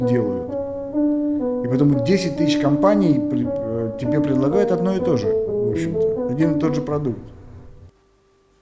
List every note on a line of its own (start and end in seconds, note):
0.00 0.48 B3
0.48 0.92 C#4
0.92 1.39 D4
1.39 1.87 B3
1.92 2.36 C#4
2.36 3.43 D4
3.44 4.03 C#4
4.04 4.50 D4
4.50 4.98 A#3
4.98 5.22 B3
5.22 5.46 A3
5.47 5.71 G#3
5.71 5.92 E3
5.92 6.16 A3
6.16 6.40 B3
6.40 6.63 D4
6.63 6.87 B3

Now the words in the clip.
делают. И поэтому 10 тысяч компаний э, тебе предлагают одно и то же, в общем-то, один и тот же продукт.